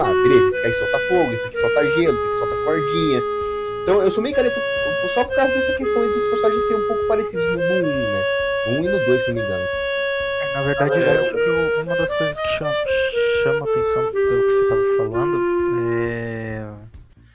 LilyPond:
\new Staff \with { instrumentName = "clarinet" } { \time 4/4 \tempo 4 = 119 fis'4 b'2 ais'4 | gis'1~ | gis'8 cis''2 c''4 gis'8~ | gis'2~ gis'8 ais'8 c''8 cis''8~ |
cis''4. c''4 cis''4.~ | cis''4. c''4 ais'4 c''8 | d''8 dis''8 d''8 c''8 ais'4 a'4 | g'2 f'2 | }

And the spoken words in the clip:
Ah, beleza, esse aqui solta fogo, esse aqui solta gelo, esse aqui solta cordinha. Então eu sou meio careta só por causa dessa questão entre os personagens serem um pouco parecidos no, no 1, né? No 1 e no 2, se não me engano. É, Na verdade, É, eu uma das coisas que chama, chama atenção pelo que você estava falando é,